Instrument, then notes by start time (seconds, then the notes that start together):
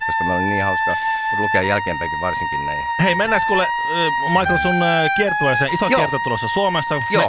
trumpet
0.00 A5
1.62 A#5
3.26 A5
3.61 A#5
4.44 G5
5.26 G#5
5.67 A#5